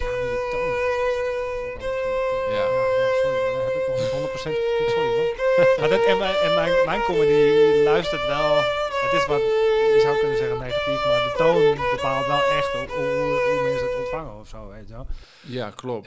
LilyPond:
\new Staff \with { instrumentName = "violin" } { \time 4/4 \tempo 4 = 135 b'1 | c''1~ | c''2 ais'2 | c''4 ais'4 d''4 c''8 ais'8 |
a'2 d''2 | cis''4 a'2. | d''4. b'8 a'8 b'8 cis''4~ | cis''4 b'2. | }